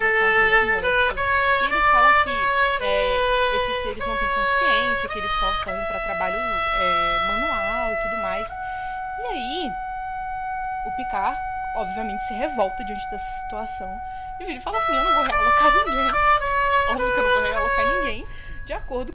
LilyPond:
\new Staff \with { instrumentName = "oboe" } { \time 4/4 \tempo 4 = 106 a'4. b'8 cis''4 d''4 | cis''4 b'2 cis''4~ | cis''4 dis''4 e''2~ | e''2. fis''4~ |
fis''1~ | fis''1~ | fis''2 e''4 d''4 | e''8 d''8 cis''4 b'4 cis''4 | }